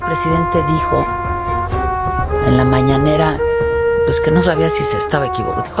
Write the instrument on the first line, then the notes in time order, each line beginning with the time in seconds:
trombone
0.00 F4
1.70 F#4
2.28 G#4
3.37 A#4
4.54 G#4
5.11 F#4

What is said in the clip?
presidente dijo en la mañanera, pues que no sabía si se estaba equivocando. Dijo,